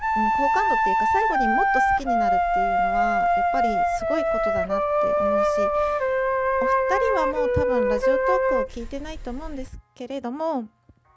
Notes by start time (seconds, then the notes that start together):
0.00 A5
1.32 G5
2.05 F5
3.99 E5
4.68 D5
5.99 C5
7.33 B4
8.01 C5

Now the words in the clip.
うん、好感度っていうか最後にもっと好きになるっていうのはやっぱりすごいことだなって思うしお二人はもう多分ラジオトークを聞いてないと思うんですけれども